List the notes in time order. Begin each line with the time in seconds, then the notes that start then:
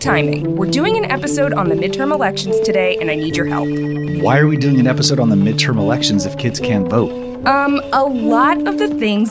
0.04 D3
0.41 E3
0.84 F#3
1.23 D3
1.64 G3
2.45 A3
3.30 D3
5.76 D4
6.16 C#4
6.59 B3
7.42 C#4
8.21 D4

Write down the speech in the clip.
timing. We're doing an episode on the midterm elections today, and I need your help. Why are we doing an episode on the midterm elections if kids can't vote? Um, a lot of the things